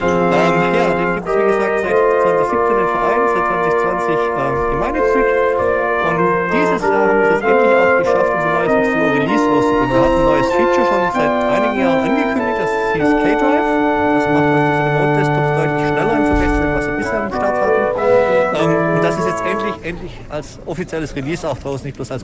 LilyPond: <<
  \new Staff \with { instrumentName = "trumpet" } { \time 4/4 \tempo 4 = 97 f''2 dis''2 | d''1 | c''4 d''4 c''4 ais'4 | f''4 d''4 dis''4 ais''4~ |
ais''4 a''4 g''2 | a''4 fis''2.~ | fis''1 | d''4 e''4 d''4 cis''4 | }
  \new Staff \with { instrumentName = "horn" } { \time 4/4 gis'2 ais'4 c''4 | ais'1 | c''4. ais'4 a'8 ais'4 | c''4. ais'4 a'8 ais'4 |
c''2 d''4 c''8 ais'8 | a'1~ | a'1 | b'2 a'8 gis'8 a'4 | }
  \new Staff \with { instrumentName = "trombone" } { \time 4/4 c'2 g'4 f'4~ | f'1~ | f'2~ f'8 dis'8 d'4 | c'4 f'4 dis'4 f'4 |
c'4 f'2 e'4~ | e'4 d'2.~ | d'2.~ d'8 e'8 | fis'4 b4 e'2 | }
  \new Staff \with { instrumentName = "tuba" } { \time 4/4 f2 g4 a4 | ais1 | a4 ais4 f4 g4 | a4 ais4 c'4 d'4 |
e'4 f'4 b4 c'4 | cis'4 d'2 d4~ | d2 d'4. cis'8 | b8 a8 gis8 fis8 e4 a4 | }
>>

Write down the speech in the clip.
Ähm, ja, den gibt es wie gesagt seit 2017 den Verein, seit 2020 äh, gemeinnützig. Und dieses Jahr haben wir es jetzt endlich auch geschafft, unser neues X2O Release rauszubringen. Wir hatten ein neues Feature schon seit einigen Jahren angekündigt, das hieß K-Drive. Das macht also diese Remote-Desktops deutlich schneller im Vergleich zu dem, was wir bisher im Start hatten. Ähm, und das ist jetzt endlich, endlich als offizielles Release auch draußen, nicht bloß als